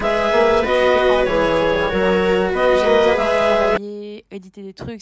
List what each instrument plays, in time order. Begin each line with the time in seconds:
0.00 bassoon G#3, cello G#4, viola B4, clarinet E5
0.32 bassoon A#3
0.63 bassoon B3, cello F#4, clarinet D#5
1.24 bassoon E3, cello G#4, clarinet C#5
1.88 bassoon F#3, cello F#4, viola A#4
2.52 bassoon B3, viola B4, clarinet D#5
2.84 bassoon A#3
3.12 bassoon G#3, cello G#4, clarinet E5